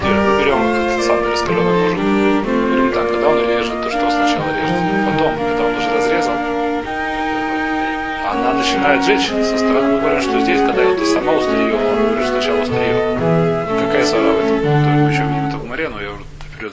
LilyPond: <<
  \new Staff \with { instrumentName = "flute" } { \time 4/4 \tempo 4 = 123 d''4 f''4 d''4 c''4 | ais'4 c''4 d''4. dis''8 | f''4 g''2 f''4~ | f''2 g''2~ |
g''4 fis''2 dis''4 | e''4 fis''4 cis''4 dis''4 | e''2 dis''4 e''4~ | e''2 fis''2 | }
  \new Staff \with { instrumentName = "violin" } { \time 4/4 ais'4 c''4. ais'8 a'4 | g'4 f'2. | ais'1~ | ais'1~ |
ais'4 cis''4 ais'4 gis'4~ | gis'4 fis'8 gis'8 a'8 gis'8 fis'4 | gis'4 fis'8 gis'8 a'4 gis'4 | a'1 | }
  \new Staff \with { instrumentName = "viola" } { \time 4/4 g'4 f'2~ f'8 dis'8 | d'4 c'4 ais2 | d'4 dis'2 d'4~ | d'2 dis'2~ |
dis'4 cis'2 c'4 | cis'2 fis'8 e'8 dis'8 cis'8 | b1 | cis'8 d'8 e'8 cis'8 d'4 cis'4 | }
  \new Staff \with { instrumentName = "double bass" } { \time 4/4 g4 a4 ais4 f4 | g4 a4 ais2~ | ais4 dis8 f8 g8 dis8 ais4~ | ais2 dis'2~ |
dis'4 ais4 fis4 gis4 | cis'8 b8 a8 gis8 fis4 b8 a8 | gis8 a8 b4 b,4 e4 | a8 b8 cis'8 a8 d2 | }
>>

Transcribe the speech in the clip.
делаем? Мы берем этот самый раскаленный ножик. И говорим так, когда он режет, то что сначала режет? Но потом, когда он уже разрезал, она начинает жечь со стороны. Мы говорим, что здесь, когда это сама острие, а мы говорим, что сначала острие. И какая свара в этом? То есть мы еще видим это в море, но я уже вперед